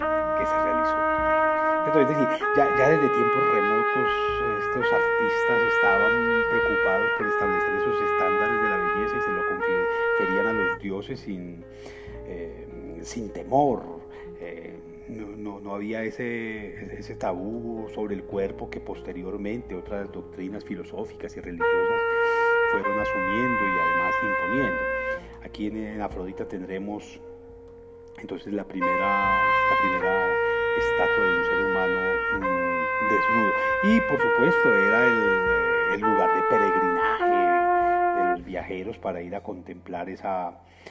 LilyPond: \new Staff \with { instrumentName = "trumpet" } { \time 4/4 \tempo 4 = 50 dis'2 gis'2 | ais'2 gis'2 | ais'4 gis'2.~ | gis'1~ |
gis'2 ais'4 c''4~ | c''4 ais'2. | c''4 ais'2 c''4~ | c''8 ais'4. a'4 f'4 | }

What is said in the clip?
que se realizó. Es decir, ya, ya, desde tiempos remotos estos artistas estaban preocupados por establecer esos estándares de la belleza y se lo conferían a los dioses sin, eh, sin temor. No, no, había ese, ese tabú sobre el cuerpo que posteriormente otras doctrinas filosóficas y religiosas fueron asumiendo y además imponiendo. Aquí en, Afrodita tendremos entonces la primera, la primera estatua de un ser humano mm, desnudo. Y por supuesto era el, eh, el, lugar de peregrinaje de los viajeros para ir a contemplar esa,